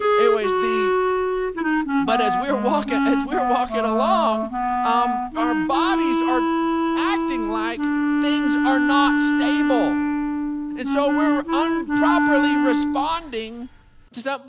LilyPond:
\new Staff \with { instrumentName = "clarinet" } { \time 4/4 \tempo 4 = 147 gis'4 fis'2~ fis'8. e'16 | dis'8 cis'8 b4 gis4 cis'4 | b4 a2 b4~ | b4 dis'4 e'2~ |
e'2. d'4~ | d'1~ | d'2~ d'8 cis'8 d'4 | e'4 d'2. | }